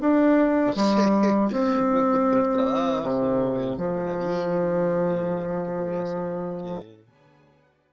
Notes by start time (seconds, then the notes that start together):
0.00 D4
0.75 G3
1.51 C4
3.03 C3
3.77 F3